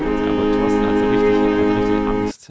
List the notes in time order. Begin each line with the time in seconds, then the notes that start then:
0.00 G#2 C4 D#4 G#4